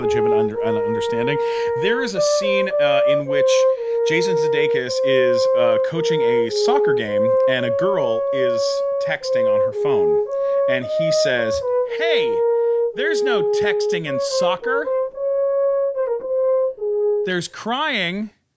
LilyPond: \new Staff \with { instrumentName = "horn" } { \time 4/4 \tempo 4 = 111 gis'4 ais'2. | d''8 c''8 d''4 c''4 ais'4~ | ais'4 c''2 ais'4 | gis'4 c''4 cis''2~ |
cis''4 c''4 gis'4 cis''4 | dis''4 cis''8 b'8 ais'2 | gis'2 cis''8 c''8 ais'8 c''8 | cis''4. c''16 ais'16 c''4 gis'4 | }